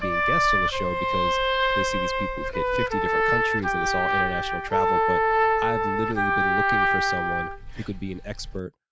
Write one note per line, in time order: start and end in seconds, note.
0.00 0.71 D5
0.71 2.52 C5
2.53 2.89 B4
2.89 3.62 A4
3.62 4.70 G4
4.70 6.14 A4
6.15 7.59 G4